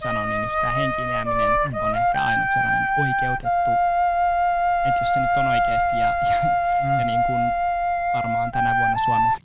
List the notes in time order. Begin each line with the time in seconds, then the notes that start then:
0.01 D#5
1.25 D5
1.72 D#5
1.93 F5
2.13 G5
3.43 F5
8.52 G5
8.94 A5